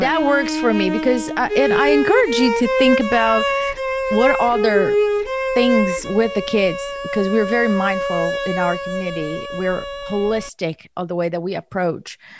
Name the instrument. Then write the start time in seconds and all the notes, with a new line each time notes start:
violin
0.02 D#4
1.48 G#4
2.25 A#4
2.63 C5
3.00 C#5
3.75 C5
4.52 G#4
5.25 C5
6.03 C#5